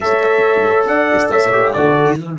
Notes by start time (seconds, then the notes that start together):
0.00 A3 A4 C#5 E5
0.86 D4 D5 F#5
1.30 A3 C#5 E5
1.51 G4
1.72 D3 F#4 A4 D5